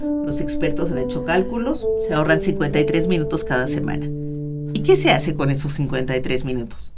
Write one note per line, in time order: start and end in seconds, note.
0.00 0.90 D4
0.90 1.80 B3
1.80 2.25 A3
2.26 2.71 G3
2.71 3.62 A3
3.62 5.43 D3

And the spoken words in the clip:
Los expertos han hecho cálculos, se ahorran 53 minutos cada semana. ¿Y qué se hace con esos 53 minutos?